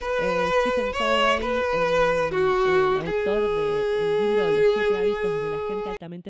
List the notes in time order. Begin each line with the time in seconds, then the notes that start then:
0.00 B4
0.92 C#5
1.41 B4
2.31 F#4
3.05 G#4